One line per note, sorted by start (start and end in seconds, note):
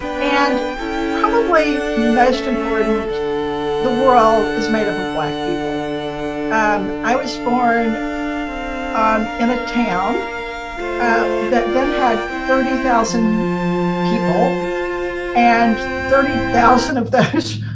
0.00 0.76 B3
0.00 0.78 D4
0.00 0.76 B4
0.00 1.53 G5
0.78 1.54 C#4
0.78 1.54 E4
0.78 9.24 A4
1.53 2.30 D4
1.53 2.30 F#5
2.30 3.07 A3
2.30 3.07 C#4
2.30 3.08 E5
3.08 7.71 D3
3.08 10.76 D4
3.08 7.10 F#5
7.10 11.53 F5
7.72 8.47 D4
8.47 9.24 C4
9.24 10.78 A#3
9.24 10.78 A#4
10.76 11.52 A3
10.76 12.30 F4
10.76 11.52 C5
11.52 12.28 A#3
11.52 12.29 D5
11.52 13.08 G5
12.28 13.05 C4
12.28 13.07 E4
12.28 16.53 C5
13.07 14.61 F3
13.07 16.14 F4
13.07 15.39 A5
14.63 15.38 F4
15.38 16.90 C4
15.38 16.90 G5
16.14 16.90 E4
16.53 16.90 A#4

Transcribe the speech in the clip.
And probably most important, the world is made up of black people. Um, I was born on, in a town uh, that then had 30,000 people, and 30,000 of those